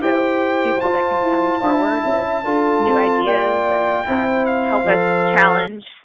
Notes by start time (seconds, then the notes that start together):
0.00 E4 G4 C5 G5
0.80 F4 A5
1.22 E4
1.61 D4 E4 E5
2.04 C#4
2.44 D4 F4 A4
2.86 C4
3.23 A#3 D5 G5
4.05 C4 E4 C5
4.45 F5
4.84 F3 A4